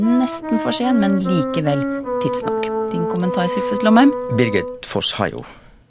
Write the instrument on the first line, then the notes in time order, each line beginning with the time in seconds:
bassoon
0.00 E4
0.41 D#4
0.81 C#4
1.23 C4
1.62 C#4
2.03 B3
2.40 A3
3.19 B3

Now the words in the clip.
nesten for sen, men likevel tidsnok. Din kommentar, Sylfes Lomheim? Birgit Foss har jo